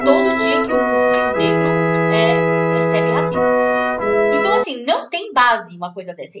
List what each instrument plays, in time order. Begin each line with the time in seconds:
0.00 tuba C4, trombone E4, horn G4, trumpet E5
0.36 horn A4
0.67 tuba B3, trombone F#4, horn B4, trumpet D#5
1.33 tuba E3, trombone G#4, trumpet E5
3.33 tuba B3, trombone F#4, trumpet D#5
3.97 tuba G#3, trombone E4, trumpet E5
4.48 trombone B3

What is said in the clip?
Todo dia que o, que o negro é, recebe racismo. Então, assim, não tem base uma coisa dessa.